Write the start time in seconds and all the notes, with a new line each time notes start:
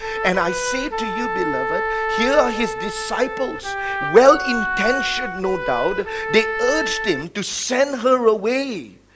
0.00 A4
0.32 B4
0.90 A4
3.63 G4
4.23 F#4
5.42 B4
6.04 A4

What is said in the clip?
And I say to you, beloved, here are his disciples, well intentioned, no doubt. They urged him to send her away.